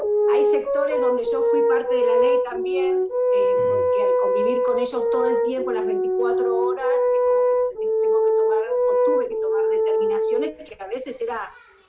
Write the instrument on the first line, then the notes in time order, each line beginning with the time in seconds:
horn
0.00 G#4
0.64 C#5
0.90 B4
1.23 A#4
1.84 B4
2.51 F#4
3.09 B4
4.92 A#4
5.57 F#4
6.79 B4
7.75 A4
8.66 B4
9.30 A4